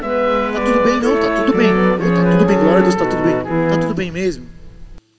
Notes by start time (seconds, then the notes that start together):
0.00 G#3 B3 B4 E5
0.55 D5
1.00 A3 E4 A4 C#5
1.52 F#3 A3 D5
1.74 B3
1.98 F3 C#4 G#4 C#5
2.24 B4
2.46 F#3 A4
2.96 B2 D#4 F#4
3.43 E3 B3 E4 G#4